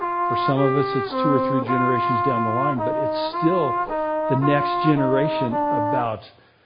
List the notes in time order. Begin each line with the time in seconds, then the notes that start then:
0.00 F4
0.56 G4
1.10 C4
1.67 F4
2.77 D#4
3.32 F4
3.89 D#4
4.41 F4
4.95 D#4
5.50 D4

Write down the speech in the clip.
For some of us, it's two or three generations down the line, but it's still the next generation about